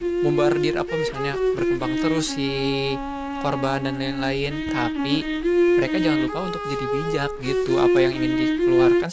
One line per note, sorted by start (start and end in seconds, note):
0.01 0.88 F4
0.88 1.11 A#4
1.14 1.33 G#4
1.33 1.55 F#4
1.57 1.80 F4
1.80 2.25 D#4
2.26 4.50 C#4
4.50 4.95 D#4
4.95 5.18 C#4
5.21 5.43 D#4
5.43 5.85 F4
5.85 6.27 D#4
6.27 7.40 G#4
7.43 7.66 F#4
7.67 8.12 F4
8.13 8.58 D#4
8.58 9.03 F4